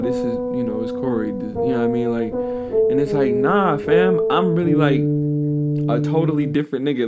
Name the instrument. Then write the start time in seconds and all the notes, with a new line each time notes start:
tuba
0.00 B3
1.54 A#3
2.31 B3
2.71 A3
3.05 G#3
3.85 A3
4.63 D3